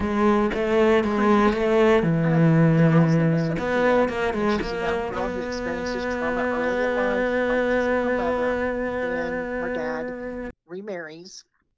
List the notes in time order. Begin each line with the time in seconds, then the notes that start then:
0.00 G#3
0.54 A3
1.03 G#3
1.53 A3
2.02 E3
3.58 B3
4.08 A#3
4.33 G#3
4.61 A#3
5.13 B3